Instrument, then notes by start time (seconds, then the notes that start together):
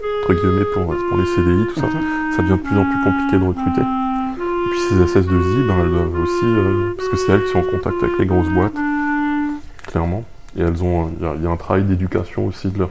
clarinet
0.00 G#4
0.87 F4
1.75 D#4
2.62 C#4
3.54 C4
4.36 F4
5.24 F#4
6.10 F4
6.96 F#4
7.85 F4
8.25 D#4
8.72 D4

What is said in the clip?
entre guillemets, pour, pour les CDI, tout ça. Mhm. Ça devient de plus en plus compliqué de recruter. Et puis ces SS2I, ben, elles doivent aussi, euh, parce que c'est elles qui sont en contact avec les grosses boîtes, clairement. Et elles ont, il y a- il y, a un travail d'éducation aussi de leur